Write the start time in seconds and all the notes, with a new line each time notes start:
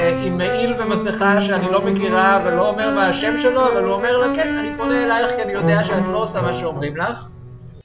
0.00 C4
0.40 B3
0.79 A3
1.18 G3
1.60 F#3
1.81 G3
2.00 A3
2.41 B3
2.78 C#4
3.19 D4
3.60 A#3
3.98 B3
4.19 C#4
4.40 D4
4.78 C#4
5.15 B3
5.60 E3
5.79 F#3
5.91 G3
5.99 F#3
6.37 B2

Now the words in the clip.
עם מעיל ומסכה שאני לא מכירה ולא אומר מה השם שלו אבל הוא אומר לה כן אני פונה אלייך כי אני יודע שאת לא עושה מה שאומרים לך